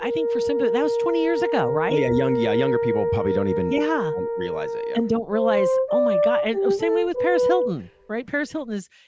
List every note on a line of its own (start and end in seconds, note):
0.00 5.30 A#4
5.31 5.88 C5
5.88 6.48 D5
6.52 6.79 G4
6.79 7.09 A4
7.14 7.75 B4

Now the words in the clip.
I think for some people that was 20 years ago, right? Oh, yeah, young, yeah, younger people probably don't even Yeah. realize it. Yeah. and don't realize oh my god and same way with paris hilton right paris hilton is